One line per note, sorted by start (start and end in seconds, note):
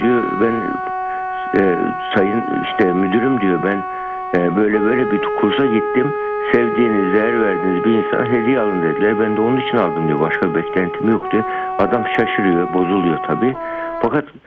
0.00 4.68 F#4
4.72 11.19 G#4
11.21 13.53 F#4
13.53 14.12 E4